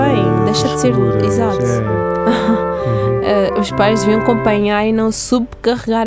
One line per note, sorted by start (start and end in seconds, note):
0.00 0.91 D3
0.00 0.91 F#4
0.00 0.92 A4
0.00 3.70 D5
0.91 1.84 G3
0.91 1.83 G4
0.91 1.86 B4
1.85 2.79 F3
1.85 2.77 A4
1.85 3.23 C5
2.77 3.68 G3
2.77 3.46 G4
3.23 3.69 B4
3.48 3.68 F4
3.68 4.60 C3
3.68 4.60 E4
3.68 4.64 G4
3.68 4.62 C5